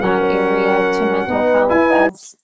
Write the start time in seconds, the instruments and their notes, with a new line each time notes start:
0.00 tuba F#3, trombone C#4, horn A#4, trumpet F#5
1.27 tuba B3, trombone D#4, horn B4
1.68 trombone E4, tuba E4, trumpet G#5
1.90 trombone D#4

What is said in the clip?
that area to mental health as